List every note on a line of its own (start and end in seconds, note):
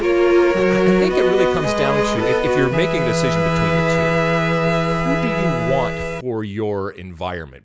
0.00 0.54 A#3
0.00 0.54 F4
0.00 1.08 A#4
0.00 1.09 C#5
0.54 1.08 F#3
0.54 1.63 F#4
1.08 1.62 B3
1.08 6.21 B4
1.08 2.72 D#5
1.63 2.18 G#3
1.63 2.17 G#4
2.19 2.70 B3
2.19 2.43 A4
2.43 2.70 F#4
2.70 6.21 E3
2.70 6.21 G#4
2.70 6.21 E5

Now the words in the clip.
I, I think it really comes down to if, if you're making a decision between the two, who do you want for your environment?